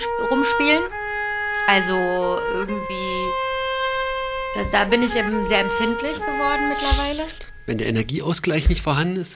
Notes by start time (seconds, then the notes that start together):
0.00 A#4
0.90 G#4
2.21 A#4
2.67 C5
4.88 A#4
5.09 G#4
5.31 A#4
6.19 G#4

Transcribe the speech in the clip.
rumspielen. Also irgendwie Das, da bin ich eben sehr empfindlich geworden mittlerweile. Wenn der Energieausgleich nicht vorhanden ist?